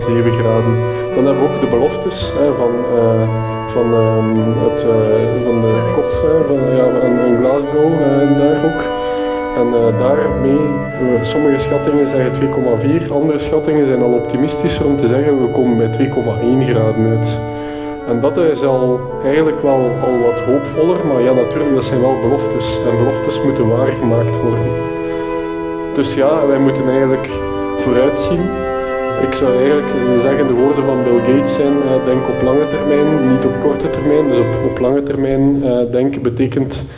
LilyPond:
<<
  \new Staff \with { instrumentName = "violin" } { \time 4/4 \tempo 4 = 55 d''2. cis''4 | d''2 e''4 fis''4~ | fis''4 e''2. | fis''1~ |
fis''2 e''4 d''4 | c''2 b'2 | c''4 d''4 e''4 d''4 | c''4 d''2 c''4 | }
  \new Staff \with { instrumentName = "horn" } { \time 4/4 b'4 a'4 b'4 a'4~ | a'4 b'4 a'2 | b'2 a'2~ | a'1~ |
a'4 b'2 gis'4 | a'2 gis'2 | a'4 g'2~ g'8 f'8 | e'4 a'4 g'2 | }
  \new Staff \with { instrumentName = "cello" } { \time 4/4 fis'2 e'2 | fis'2 e'4 d'4~ | d'2 cis'2 | d'1~ |
d'2 e'2~ | e'1~ | e'4 d'4 c'4 b4 | c'2 b4 e'4 | }
  \new Staff \with { instrumentName = "bassoon" } { \time 4/4 b4 fis4 gis4 a4 | d4 b4 cis'4 d'4 | b4 g4 a2 | d2. d'4~ |
d'8 cis'8 b8 a8 gis4 e4 | a2 e2 | a4 b4 c'4 g4 | a8 g8 f4 g4 c4 | }
>>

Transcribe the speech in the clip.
graden. Dan hebben we ook de beloftes hè, van, uh, van, um, het, uh, van de Parijs. kop hè, van, ja, van Glasgow, uh, daar ook. En daarmee, sommige schattingen zeggen 2,4, andere schattingen zijn al optimistischer om te zeggen we komen bij 2,1 graden uit. En dat is al eigenlijk wel al wat hoopvoller, maar ja, natuurlijk, dat zijn wel beloftes. En beloftes moeten waargemaakt worden. Dus ja, wij moeten eigenlijk vooruitzien. Ik zou eigenlijk zeggen, de woorden van Bill Gates zijn, eh, denk op lange termijn, niet op korte termijn. Dus op, op lange termijn eh, denken betekent